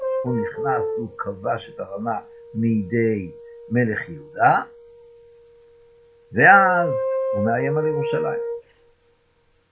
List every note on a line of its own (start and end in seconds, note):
0.00 0.26 C5
0.26 0.53 A#4
0.54 1.08 A4
1.08 6.49 A#4
6.49 7.57 C5
7.57 8.65 A#4